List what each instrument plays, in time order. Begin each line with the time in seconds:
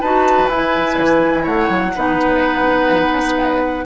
0.00 bassoon D#4, clarinet F#4, oboe B4, flute A5
0.48 bassoon E4, clarinet E4, flute G#5
0.97 bassoon E3
1.43 bassoon A3, oboe C#5, flute F#5
1.69 bassoon F#3
1.95 bassoon B3, clarinet D#4, oboe B4